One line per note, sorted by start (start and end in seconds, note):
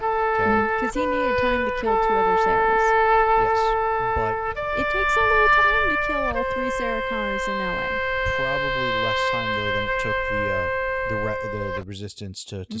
0.00 0.91 A4
0.95 1.84 B4
1.84 4.55 A4
4.55 6.34 D5
6.34 11.79 C5